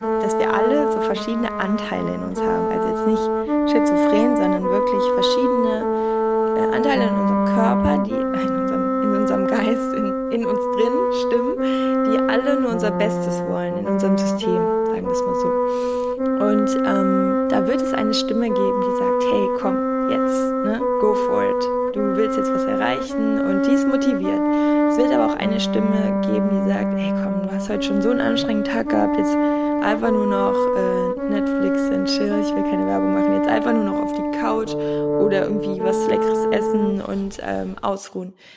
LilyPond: \new Staff \with { instrumentName = "bassoon" } { \time 4/4 \tempo 4 = 52 a4 gis4 a4 d'4 | b4 a4 g4 c'4~ | c'4 b4 c'4 f4 | g8 a8 b4 c'2 |
b4 c'4 b4 c'4 | cis'4 d'4 g2 | cis'4 d'4 b4 cis'4 | d'2 d4 a4 | }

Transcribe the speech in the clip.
dass wir alle so verschiedene Anteile in uns haben. Also jetzt nicht schizophren, sondern wirklich verschiedene äh, Anteile in unserem Körper, die in unserem, in unserem Geist, in, in uns drin stimmen, die alle nur unser Bestes wollen in unserem System, sagen wir es mal so. Und ähm, da wird es eine Stimme geben, die sagt, hey, komm, jetzt, ne, go for it. Du willst jetzt was erreichen und dies motiviert. Es wird aber auch eine Stimme geben, die sagt, ey komm, du hast heute schon so einen anstrengenden Tag gehabt, jetzt einfach nur noch äh, Netflix and chill, ich will keine Werbung machen, jetzt einfach nur noch auf die Couch oder irgendwie was Leckeres essen und ähm, ausruhen.